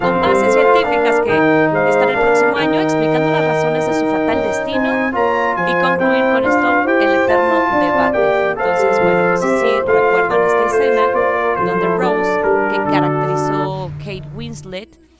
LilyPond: <<
  \new Staff \with { instrumentName = "trumpet" } { \time 4/4 \tempo 4 = 140 f''2. g''4 | f''2 g''2~ | g''2. gis''4 | ais''4 gis''4 g''4 f''4 |
g''4 a''2 g''4 | f''2 e''4 f''4 | d''4 c''4 d''4 c''4 | d''4 ais'4 a'2 | }
  \new Staff \with { instrumentName = "horn" } { \time 4/4 a'8 ais'8 c''4 ais'2 | c''4 ais'2.~ | ais'2. c''4 | cis''4 c''2~ c''8 b'8 |
c''2 d''2 | c''1 | ais'4 c''4. ais'8 a'4~ | a'4. g'8 fis'2 | }
  \new Staff \with { instrumentName = "trombone" } { \time 4/4 c'4. f'8 d'4 dis'4~ | dis'4 d'4 dis'2~ | dis'1 | f'2 e'4 f'4 |
g'4 f'2 g'4 | a'2 g'4 f'4~ | f'2.~ f'8 e'8 | d'1 | }
  \new Staff \with { instrumentName = "tuba" } { \time 4/4 f8 g8 a4 ais4 dis4 | gis4 ais4 dis2~ | dis4 dis'4 cis'4 c'4 | ais4 f4 c'4 d'4 |
e'4 f'8 e'8 d'8 c'8 ais4 | a8 g8 f4 c'8 ais8 a4 | ais4 a4 ais4 f4 | fis4 g4 d2 | }
>>